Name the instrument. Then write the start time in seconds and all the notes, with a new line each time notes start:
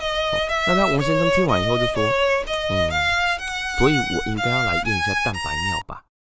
violin
0.00 D#5
0.48 E5
0.99 C#5
1.48 D#5
1.95 C#5
2.46 D#5
2.90 F5
3.38 F#5
4.37 F5
4.85 G#5
5.33 A#5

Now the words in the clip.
好，那当王先生听完以后就说，嗯，所以我应该要来验一下蛋白尿吧？